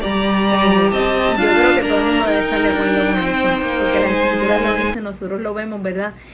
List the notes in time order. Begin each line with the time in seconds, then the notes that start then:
0.00 G3 G4 D5 A#5
0.90 C4 D#5 A5
1.35 D4 F4 F5
1.79 A#3 D4 A#4 A#5
2.25 D#4 G5
2.72 D4
3.14 C4 C5
3.61 A#3
4.04 G#3 G#5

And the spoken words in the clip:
Eh, y yo creo que todo el mundo debe estar de acuerdo con eso, porque las escrituras lo dicen, nosotros lo vemos, ¿verdad?